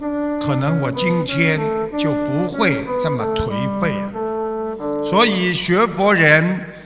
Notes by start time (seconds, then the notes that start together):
0.00 D4
0.63 C#4
0.93 B3
1.27 C#4
1.55 A3
1.91 D4
2.51 C#4
2.85 B3
3.17 A3
3.48 G3
4.12 A3
4.78 D3